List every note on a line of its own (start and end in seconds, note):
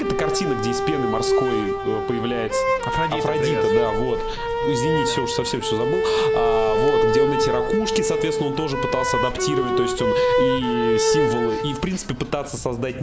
0.00 2.49 G4
2.49 2.79 C5
2.79 3.11 A#4
3.11 4.35 A4
4.35 5.59 A#4
5.59 8.71 A4
8.71 9.33 B4
9.37 9.98 F#4
9.98 10.60 B4
10.60 11.85 A4